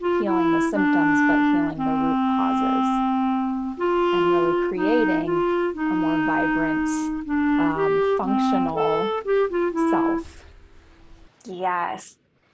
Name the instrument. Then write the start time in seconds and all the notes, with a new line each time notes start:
clarinet
0.00 F4
0.24 E4
0.72 D4
1.76 C4
3.77 F4
4.74 D#4
5.24 F4
5.73 D#4
7.25 D4
7.75 G4
8.21 C4
8.73 A4
9.24 G4
9.50 F4
9.71 E4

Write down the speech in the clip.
healing the symptoms, but healing the root causes and really creating a more vibrant, um, functional self. Yes.